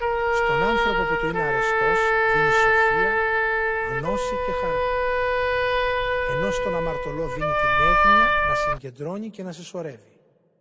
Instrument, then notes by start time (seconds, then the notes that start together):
oboe
0.00 A#4
1.33 A4
4.04 B4
7.40 D5